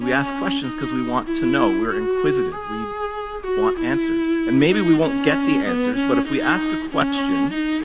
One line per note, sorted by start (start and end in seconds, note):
0.01 0.62 C#4
0.62 1.24 D#4
1.26 1.89 E4
1.89 2.51 F#4
2.51 3.43 G#4
3.43 3.74 F#4
3.76 4.68 E4
4.68 5.00 D#4
5.03 5.64 C#4
5.64 5.93 B3
5.93 6.24 C#4
6.24 6.87 D#4
6.91 7.50 C#4
7.50 7.81 D#4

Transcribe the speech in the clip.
We ask questions because we want to know. We're inquisitive. We want answers. And maybe we won't get the answers, but if we ask a question